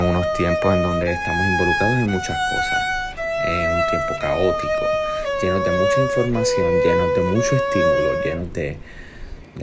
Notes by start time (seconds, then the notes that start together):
0.00 D#5
1.05 G#5
2.08 F#5
3.17 E5
4.20 D#5
5.24 C#5
6.33 B4
7.34 C#5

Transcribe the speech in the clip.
unos tiempos en donde estamos involucrados en muchas cosas, en un tiempo caótico, llenos de mucha información, llenos de mucho estímulo, llenos de, de